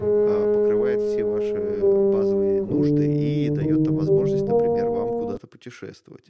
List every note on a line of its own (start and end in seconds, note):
0.00 1.78 G#3
1.78 2.68 G3
2.70 3.60 D3
3.61 4.05 D#3
4.05 4.47 G3
4.47 5.36 A#3